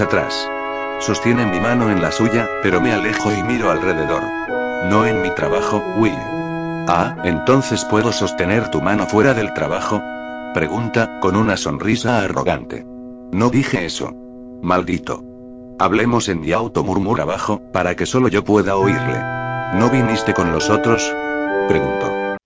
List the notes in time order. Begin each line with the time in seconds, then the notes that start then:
0.00 C#4 E4 G#4 C#5
1.34 F#4 D#5
1.79 G#4 C#5 E5
2.67 D#4 F#4 B4 F#5
3.56 E4 G#5
4.48 B3 D#4 F#5
4.92 A3
5.36 G#3 E4 G#5
5.82 F#3
6.28 E3
7.15 B3 D#4 F#5
11.41 F#4
11.61 D#5
18.79 B2 E4 G5
19.70 C#4 A4
20.58 D4 F#5
21.47 G3 B4 G5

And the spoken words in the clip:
atrás. Sostiene mi mano en la suya, pero me alejo y miro alrededor. No en mi trabajo, Will. Ah, entonces puedo sostener tu mano fuera del trabajo? Pregunta, con una sonrisa arrogante. No dije eso. Maldito. Hablemos en mi auto, murmura abajo, para que solo yo pueda oírle. ¿No viniste con los otros? Preguntó.